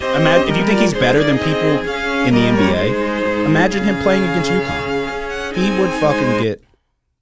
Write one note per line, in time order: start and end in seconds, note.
0.00 0.46 C4
0.00 0.69 G4
0.00 0.46 C5
0.00 0.67 D#5
0.46 0.92 G3
0.46 0.92 A#4
0.69 0.93 F4
0.69 0.92 D5
0.92 1.17 G#3
0.92 1.85 D#4
0.92 2.30 G#4
0.92 1.16 C5
1.16 1.39 A#3
1.16 1.35 D5
1.35 1.84 C4
1.35 1.81 D#5
1.84 2.30 C#4
1.84 2.31 C#4
1.84 2.31 F5
2.30 2.76 G3
2.30 2.76 A#3
2.30 2.76 A#4
2.30 2.54 D#5
2.55 2.73 C#5
2.73 3.22 G#3
2.73 3.68 D#4
2.73 5.99 G#4
2.73 3.65 C5
3.25 3.70 G#2
3.70 5.08 C#3
3.70 5.51 C#4
3.70 5.29 F5
5.09 5.54 C#4
5.29 5.52 F#5
5.51 6.01 C4
5.51 6.43 D#4
5.51 6.43 G#5
6.01 6.43 G#3
6.01 6.43 C5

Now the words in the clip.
imagine if you think he's better than people in the NBA. Imagine him playing against UConn. He would fucking get